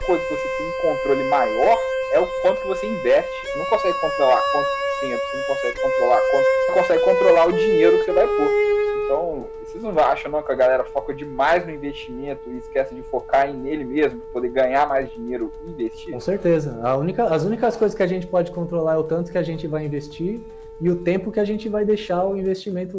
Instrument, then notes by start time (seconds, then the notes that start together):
violin
0.01 C5
3.44 C#5
5.76 C5
6.91 B4
7.51 A4
8.08 G#4
9.23 A4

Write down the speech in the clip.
coisa que você tem controle maior é o quanto que você investe. Você não consegue controlar quanto por cento, você não consegue controlar quanto, você consegue controlar o dinheiro que você vai pôr. Então, vocês não acham não que a galera foca demais no investimento e esquece de focar em nele mesmo para poder ganhar mais dinheiro e investir? Com certeza. A única, as únicas coisas que a gente pode controlar é o tanto que a gente vai investir e o tempo que a gente vai deixar o investimento